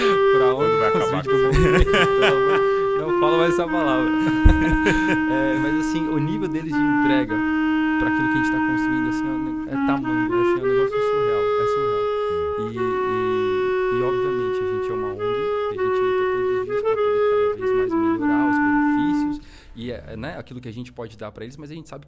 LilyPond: \new Staff \with { instrumentName = "clarinet" } { \time 4/4 \tempo 4 = 99 g'4 a'4 g'8 fis'8 g'4~ | g'4 f'4 dis'2~ | dis'2. d'4 | dis'1 |
cis'8 dis'8 f'8 g'8 gis'2~ | gis'4 fis'2.~ | fis'4 gis'4 fis'4. gis'16 a'16 | gis'4 fis'8 e'8 d'2 | }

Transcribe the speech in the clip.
pra onde vai acabar pro movimento, pelo amor de... Não fala mais essa palavra. É, mas assim, o nível deles de entrega para aquilo que a gente está construindo assim é, é tamanho, é assim, é um negócio surreal, é surreal. E, e, e, obviamente a gente é uma ONG e a gente luta todos os dias para poder cada vez mais melhorar os benefícios e é, né, aquilo que a gente pode dar para eles, mas a gente sabe